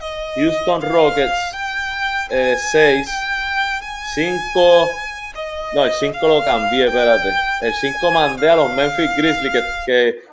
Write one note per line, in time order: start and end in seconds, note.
0.00 0.76 D#5
0.80 1.52 F5
1.52 2.28 G5
2.30 3.06 G#5
3.06 3.81 G5
3.81 5.33 G#5
5.35 6.11 D#5
6.13 6.86 F5
6.86 7.62 G5
7.62 8.37 G#5
8.37 9.88 F5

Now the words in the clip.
Houston Rockets eh, 6, 5, no, el 5 lo cambié, espérate. El 5 mandé a los Memphis Grizzlies, que, que,